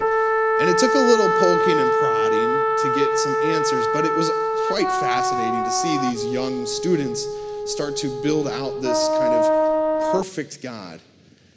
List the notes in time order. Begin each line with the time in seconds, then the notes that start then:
0.00 A4
4.77 F#4
6.13 G#4
8.84 D#4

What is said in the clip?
And it took a little poking and prodding to get some answers, but it was quite fascinating to see these young students start to build out this kind of perfect God.